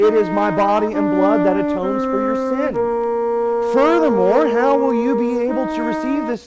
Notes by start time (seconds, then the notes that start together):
0.00 D#4
0.92 D4
1.81 C4
2.72 A#3
5.47 D#4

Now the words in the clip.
it is my body and blood that atones for your sin? Furthermore, how will you be able to receive this